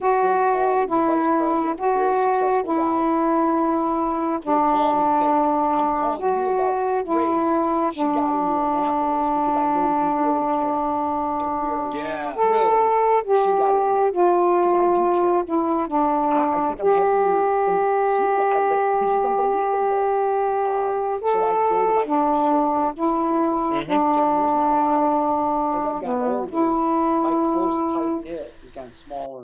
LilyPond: \new Staff \with { instrumentName = "saxophone" } { \time 4/4 \tempo 4 = 68 fis'4 e'4 fis'4 e'4~ | e'4 d'2 fis'4 | e'4 d'2.~ | d'2 a'4 g'4 |
f'4. e'8 d'4 g'4~ | g'1 | a'4 d'4 e'4 d'4~ | d'4. b8 e'2 | }